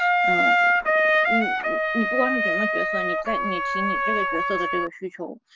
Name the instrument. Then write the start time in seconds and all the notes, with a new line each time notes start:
trumpet
0.00 F5
0.85 D#5
1.25 F5
1.41 F#5
1.63 D#5
3.25 C#5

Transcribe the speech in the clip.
嗯。你你你不光是什么角色，你在你提你这个角色的这个需求，